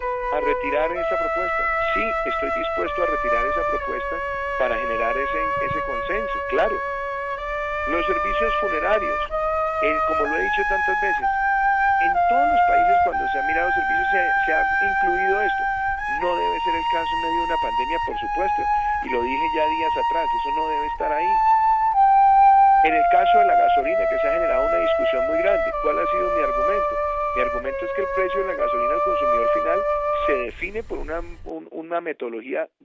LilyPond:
\new Staff \with { instrumentName = "flute" } { \time 4/4 \tempo 4 = 63 b'4 e''2 d''4 | cis''2.~ cis''8. d''16~ | d''4.~ d''16 dis''4 gis''4 g''16~ | g''8. f''4 g''2~ g''16~ |
g''8. gis''16 ais''2 gis''4 | ais''2 a''4 g''4 | f''4 e''2 d''4~ | d''4 cis''4 d''2 | }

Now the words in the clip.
a retirar esa propuesta. Sí, estoy dispuesto a retirar esa propuesta para generar ese, ese consenso, claro. Los servicios funerarios, eh, como lo he dicho tantas veces, en todos los países cuando se ha mirado servicios se, se, ha incluido esto. No debe ser el caso en medio de una pandemia, por supuesto, y lo dije ya días atrás, eso no debe estar ahí. En el caso de la gasolina, que se ha generado una discusión muy grande, ¿cuál ha sido mi argumento? Mi argumento es que el precio de la gasolina al consumidor final se define por una, metodología